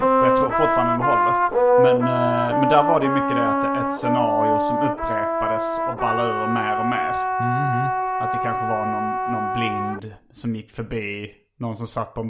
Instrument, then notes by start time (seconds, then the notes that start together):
trombone
0.00 C4
0.49 E4
1.01 F4
1.53 B3
2.00 E4
2.50 D4
3.00 C#4
4.00 D4
4.97 E4
5.98 F#4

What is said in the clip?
Och jag tror fortfarande den håller. Men, eh, men där var det ju mycket det att ett scenario som upprepades och ballade ur mer och mer. Mhm. Att det kanske var någon, någon blind som gick förbi, någon som satt på en